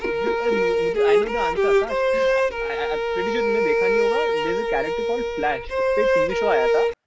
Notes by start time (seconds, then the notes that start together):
0.00 A#4
0.94 G#4
1.27 A#4
1.55 G4
1.88 C5
2.50 A#4
5.69 C5
6.28 A#4